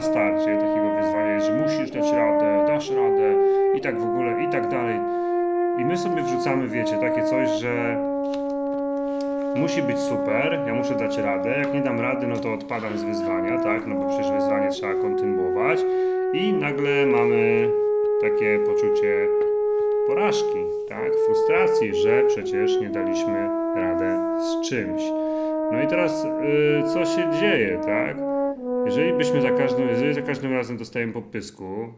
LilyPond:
\new Staff \with { instrumentName = "horn" } { \time 4/4 \tempo 4 = 63 dis'2 d'4 g'4 | f'2. dis'4 | cis'1~ | cis'4. e'4 cis'4 fis'8~ |
fis'4. gis'2~ gis'8~ | gis'2 a'4 gis'8 fis'8 | e'2 dis'2 | e'4 dis'8 cis'8 b2 | }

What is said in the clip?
starcie takiego wyzwania jest, że musisz dać radę, dasz radę i tak w ogóle, i tak dalej. I my sobie wrzucamy, wiecie, takie coś, że musi być super, ja muszę dać radę. Jak nie dam rady, no to odpadam z wyzwania, tak? No bo przecież wyzwanie trzeba kontynuować. I nagle mamy takie poczucie porażki, tak? Frustracji, że przecież nie daliśmy radę z czymś. No i teraz yy, co się dzieje, tak? Jeżeli byśmy za każdym, jeżeli za każdym razem dostajemy po pysku,